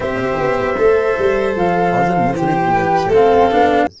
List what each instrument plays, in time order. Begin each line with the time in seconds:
0.00 tuba C4, cello G4, violin C5, flute E5
0.38 tuba B3
0.77 tuba A3, cello A4
1.18 tuba G3
1.55 tuba F3, flute F5
2.32 tuba E3, cello G4, flute G5
2.73 violin B4
3.08 tuba A3, cello C4, violin A4, flute F5
3.51 tuba B3, cello D4